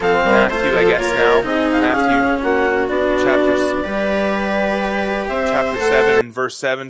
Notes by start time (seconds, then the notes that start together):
0.00 F3 C4 A4 F5
0.24 G3 A#4
0.48 A3 F4 C5
0.72 F3 A4
0.97 A#3 A#4 C#5
1.41 C4 D#4 G#4 D#5
1.71 F5
1.81 F#5
1.90 C#4 F5
2.42 A#3 F#4 F#5
2.88 B3 D4 D5
3.83 G3 G4 B4
5.27 C4 C5 E5
5.74 A3 A4 F#5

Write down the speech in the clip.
Matthew, I guess now. Matthew chapter, chapter 7 and verse 7.